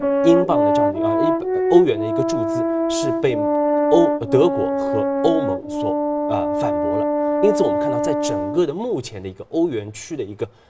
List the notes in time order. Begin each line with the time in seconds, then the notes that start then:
0.00 C#4
0.48 D4
0.93 E4
1.40 F#4
1.87 E4
3.27 D4
4.20 C#4
5.62 D4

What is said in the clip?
英镑的这样的啊一百欧元的一个注资是被欧德国和欧盟所啊反驳了。因此我们看到在整个的目前的一个欧元区的一个